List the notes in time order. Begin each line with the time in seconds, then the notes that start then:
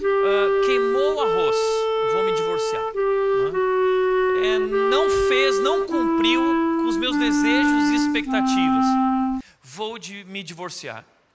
0.00 G4
1.17 A4
2.94 G4
3.51 F#4
4.68 G4
5.88 E4
7.06 D4
8.24 C4